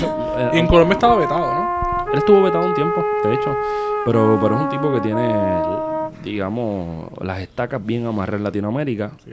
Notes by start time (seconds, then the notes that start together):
0.00 D#4
1.06 F4
2.06 G#4
4.10 C#4
5.10 D#4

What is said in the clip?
eh, Y en Colombia estaba vetado, ¿no? él estuvo vetado un tiempo, de hecho. Pero, pero es un tipo que tiene digamos, las estacas bien amarradas en Latinoamérica.